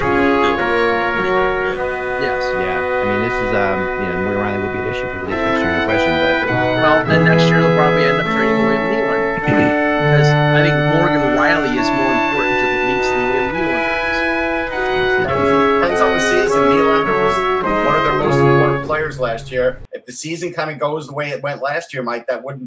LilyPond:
<<
  \new Staff \with { instrumentName = "oboe" } { \time 4/4 \tempo 4 = 102 cis''2. dis''4~ | dis''1~ | dis''4 e''8 fis''8 g''4 fis''4 | e''1 |
fis''1 | a''2. gis''4~ | gis''4 fis''4 e''4 fis''4 | e''8 dis''8 e''4 dis''4 cis''4 | }
  \new Staff \with { instrumentName = "trumpet" } { \time 4/4 gis'4 ais'2 b'4~ | b'1~ | b'4 a'4 b'4. a'8 | gis'2 a'2~ |
a'1 | cis''4 b'2.~ | b'2 cis''4 dis''4 | cis''2 c''4 gis'4 | }
  \new Staff \with { instrumentName = "horn" } { \time 4/4 f'2 fis'2~ | fis'1~ | fis'4 e'2 dis'4 | b2 cis'2 |
d'1 | e'4 fis'2 e'4~ | e'4 fis'4 gis'4 a'8 gis'8~ | gis'4 a'8 fis'8 dis'8 e'16 fis'16 f'4 | }
  \new Staff \with { instrumentName = "double bass" } { \time 4/4 cis'4 ais4 fis4 b4~ | b1~ | b4 c'4 b4 b,4 | e2 a2 |
d'4 d2 d'4~ | d'2 dis'4 e'4~ | e'4 dis'4 cis'4 c'4 | cis'4 fis4 gis4 cis4 | }
>>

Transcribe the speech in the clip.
and that's still you know pretty darn good. Yes. yeah, I mean, this is um, you know, Morgan Rielly will be an issue for the Leafs next year, no question. But Well, then next year they'll probably end up trading William Nylander because I think Morgan Rielly is more important to the Leafs than William Nylander is. we'll see Depends, depends on the season. Nylander was one of their most important players last year. If the season kind of goes the way it went last year, Mike, that wouldn't